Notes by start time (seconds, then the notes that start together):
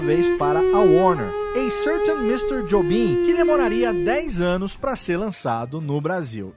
0.00 F4
0.40 F#4
1.15 G#4
2.72 F4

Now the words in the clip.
vez para a Warner, A Certain Mr. Jobim, que demoraria 10 anos para ser lançado no Brasil.